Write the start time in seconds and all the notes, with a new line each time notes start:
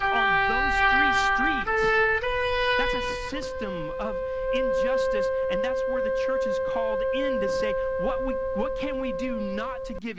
0.00 G4
1.65 A4
2.22 B4
3.32 C5